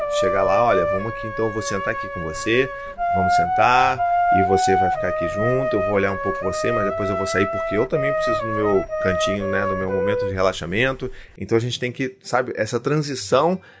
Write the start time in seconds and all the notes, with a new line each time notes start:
0.00 D5
0.98 C#5
2.97 F5
3.44 F#5
3.96 F5
4.45 F#5
4.95 D#5
5.92 C#5
6.41 D#5
6.89 E5
7.91 D#5
8.39 C#5
8.62 D#5
8.73 E5
8.88 D#5
9.39 C#5
9.87 B4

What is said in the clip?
Chegar lá, olha, vamos aqui, então eu vou sentar aqui com você, vamos sentar, e você vai ficar aqui junto, eu vou olhar um pouco você, mas depois eu vou sair porque eu também preciso no meu cantinho, né, do meu momento de relaxamento. Então a gente tem que, sabe, essa transição,